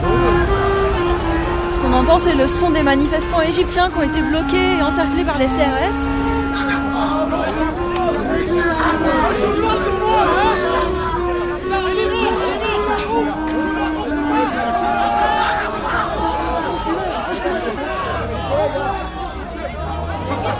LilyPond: \new Staff \with { instrumentName = "clarinet" } { \time 4/4 \tempo 4 = 124 f'4 g'4 f'8 e'8 f'4~ | f'1 | dis'4 cis'2 c'4 | cis'2.~ cis'8 dis'8 |
f'4 fis'8 f'8 dis'4 gis'4 | fis'2. f'4 | fis'2 gis'4 d'8 dis'8~ | dis'4 d'4 ais2 | }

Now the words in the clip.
Qu'on entend, c'est le son des manifestants égyptiens qui ont été bloqués et encerclés par les CRS. Qu'est-ce